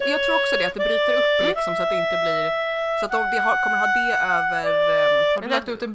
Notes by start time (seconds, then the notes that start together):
0.00 C#5
0.78 D5
1.55 E5
3.09 F#5
4.63 D5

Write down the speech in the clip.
Jag tror också det, att det bryter upp Mm. liksom så att det inte blir, så att de det har, kommer ha det över, ehm, Har du lagt ut en